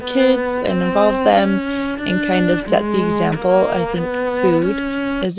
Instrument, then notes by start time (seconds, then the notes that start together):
cello
0.00 B3
0.67 C4
1.32 C#4
1.98 D4
2.66 G#3
3.34 A#3
3.97 B3
4.62 C#4